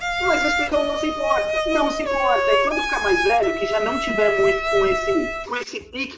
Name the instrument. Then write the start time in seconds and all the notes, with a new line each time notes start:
violin
0.00 F5
0.72 D#5
2.05 C#5
2.70 G#5
3.42 E5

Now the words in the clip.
Mas esse pessoal não se importa. Não se importa. E quando ficar mais velho, que já não tiver muito com esse, com esse pique